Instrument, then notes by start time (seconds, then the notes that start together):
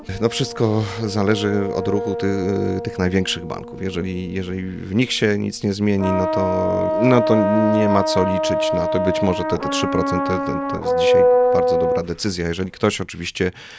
trombone
0.00 A#3
5.99 D#4
9.61 C#4
10.83 B3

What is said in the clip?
no wszystko zależy od ruchu ty, tych największych banków. Jeżeli, jeżeli w nich się nic nie zmieni, no to, no to nie ma co liczyć na to. Być może te, te 3% to, to jest dzisiaj bardzo dobra decyzja. Jeżeli ktoś oczywiście